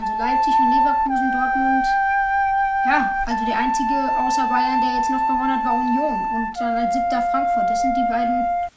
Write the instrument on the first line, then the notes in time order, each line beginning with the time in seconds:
flute
0.00 A5
1.08 G5
3.28 A5
6.54 F5